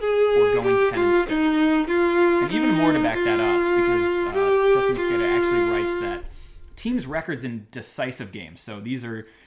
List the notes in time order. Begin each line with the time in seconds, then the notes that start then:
0.00 G#4
0.62 G4
0.95 F4
1.28 D#4
1.87 F4
2.50 D#4
3.13 F4
4.33 G4
4.97 F4